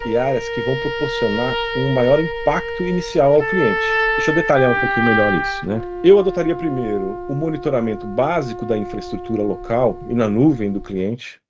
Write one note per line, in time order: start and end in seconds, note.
0.00 3.39 A#4
3.39 4.52 A4
4.53 5.66 G4
5.66 11.01 F4